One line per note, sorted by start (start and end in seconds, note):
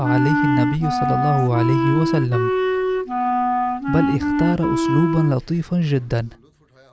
0.00 0.76 D4
0.78 1.50 B3
1.50 2.26 E4
2.29 3.04 F#4
3.05 3.80 B3
3.80 4.17 C#4
4.17 4.55 D4
4.58 5.34 E4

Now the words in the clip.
عليه النبي صلى الله عليه وسلم بل اختار أسلوبا لطيفا جدا.